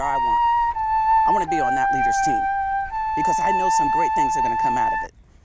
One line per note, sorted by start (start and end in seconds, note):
0.00 0.72 A#5
0.73 1.46 A5
1.46 2.90 G5
2.90 5.07 A5